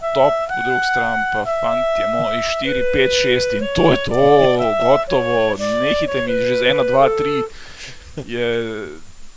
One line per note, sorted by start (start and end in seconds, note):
0.00 0.48 E5
0.48 1.44 F#5
1.44 2.65 E5
2.65 3.60 B4
3.60 4.09 C#5
4.09 4.57 D5
4.57 5.06 E5
5.07 5.55 C#5
5.58 6.06 D5
6.06 6.27 C#5
6.27 6.99 B4
6.99 7.48 A4